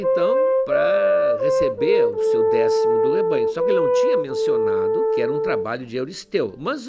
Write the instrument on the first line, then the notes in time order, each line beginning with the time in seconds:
horn
0.00 C5
0.67 D5
1.39 C5
1.77 A#4
2.13 A4
3.56 B4
4.28 A4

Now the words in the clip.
então para receber o seu décimo do rebanho. Só que ele não tinha mencionado que era um trabalho de Euristeu. Mas